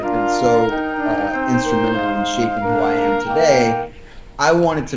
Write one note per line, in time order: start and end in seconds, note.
0.00 0.66 D4
0.00 0.65 F4
0.00 1.30 A#4
0.00 0.67 F5
0.66 0.97 D#4
0.66 2.60 D#4
0.66 1.94 G5
0.97 1.29 D4
1.32 1.63 C4
1.32 2.60 C5
1.63 1.95 A#3
1.94 2.60 G#3
1.94 3.23 F5
2.60 3.25 A#3
2.60 3.24 D4
2.60 3.89 A#4
3.24 3.89 D#3
3.24 3.89 A#3
3.24 3.88 G5